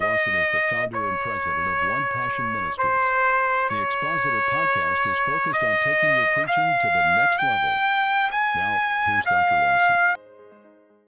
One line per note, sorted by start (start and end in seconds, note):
0.00 0.90 D#5
0.93 2.77 C#5
2.77 3.69 C5
3.69 5.52 C#5
5.52 6.44 D#5
6.47 7.38 F5
7.38 8.30 G5
8.31 9.23 G#5
9.26 10.15 F5